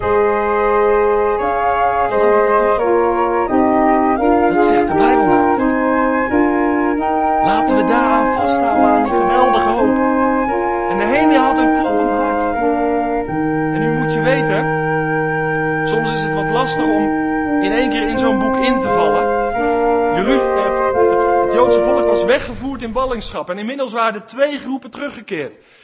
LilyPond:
<<
  \new Staff \with { instrumentName = "flute" } { \time 4/4 \tempo 4 = 86 dis''2 f''4 dis''4 | cis''4 dis''4 f''4 g''4 | gis''2 g''4 gis''4 | f''4 g''4 gis''2 |
g''4 f''2 g''4~ | g''1~ | g''2. f''4~ | f''4 dis''4 f''8. dis''16 d''4 | }
  \new Staff \with { instrumentName = "flute" } { \time 4/4 c''2 cis''4 c''4 | ais'4 g'4 f'4 ais'4 | c''4 ais'2 c''4 | gis'4 cis''4 c''4 ais'4~ |
ais'4 c''4 ais'2~ | ais'1~ | ais'2 c''2 | ais'4 c''2 ais'4 | }
  \new Staff \with { instrumentName = "saxophone" } { \time 4/4 gis'1 | f'4 dis'4 ais'8 gis'8 g'8 f'8 | dis'4 f'4 dis'2 | cis'8 dis'8 f'4 dis'4 f'4 |
dis'2 d'4 dis'4~ | dis'1~ | dis'1 | d'4 g'4 f'2 | }
  \new Staff \with { instrumentName = "tuba" } { \time 4/4 gis2 cis'4 gis4 | ais4 c'4 d'4 dis'8 d'8 | c'4 d'4 dis'4 c'4 | cis'8 c'8 ais4 c'4 cis'4 |
dis'4 gis4 ais4 dis4~ | dis1 | dis'4 d'4 c'4 gis4 | ais2 a4 ais4 | }
>>